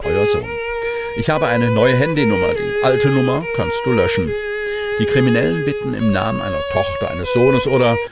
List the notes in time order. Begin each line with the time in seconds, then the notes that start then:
0.02 G#4
0.42 A#4
1.32 B4
2.15 A#4
2.55 G#4
3.40 A#4
4.26 G#4
5.99 C#5
7.23 B4
7.66 A#4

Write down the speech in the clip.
euer Sohn. Ich habe eine neue Handynummer, die alte Nummer kannst du löschen. Die Kriminellen bitten im Namen einer Tochter, eines Sohnes oder